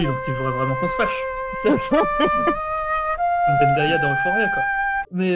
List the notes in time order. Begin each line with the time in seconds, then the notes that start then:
0.02 C5
1.90 D5
2.53 D#5
3.17 F5
3.77 G5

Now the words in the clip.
oui, donc tu voudrais vraiment qu'on se fâche. Comme Zendaya dans Euphoria, quoi. Mais.